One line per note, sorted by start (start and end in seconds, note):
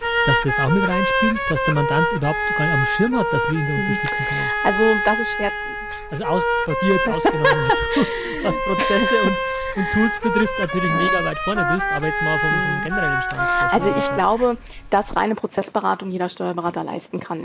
0.01 0.45 A#4
0.47 0.67 G#4
0.67 0.89 A#4
0.89 1.34 C5
1.34 1.54 C#5
1.54 1.74 C5
1.74 2.18 A#4
2.23 3.11 G#4
3.11 3.53 A#4
3.53 6.20 G#4
6.22 6.67 A#4
6.68 7.09 C5
7.09 8.42 A#4
8.43 9.75 C5
9.75 10.20 G#4
10.21 10.43 A#4
10.43 10.66 C5
10.67 11.33 C#5
11.33 11.55 D#5
11.55 11.77 F4
11.77 11.99 G4
12.00 12.89 G#4
12.89 13.33 F#4
13.36 13.78 F4
13.78 14.22 C#4